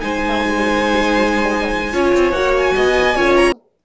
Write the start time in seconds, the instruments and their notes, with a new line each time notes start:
0.00 cello G#3, viola D#4, violin C5 G#5
1.92 cello C#4, viola F4, violin C#5
2.15 cello C4
2.31 cello A#3, viola F#4, violin F#5
2.57 violin G#5
2.75 cello B3, violin D#5
3.15 cello C#4, viola F4, violin C#5
3.36 violin A#5